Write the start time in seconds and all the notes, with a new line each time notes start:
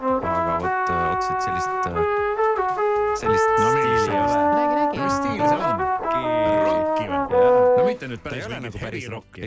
0.00 C4
0.22 E4
0.63 F#4
1.95 G#4
2.37 A4
2.57 F#4
2.76 G#4
3.24 A4
4.09 D4
4.96 C#4
5.37 D4
5.59 E4
5.78 F#4
6.04 E4
6.23 D#4
7.07 C#4
7.30 B3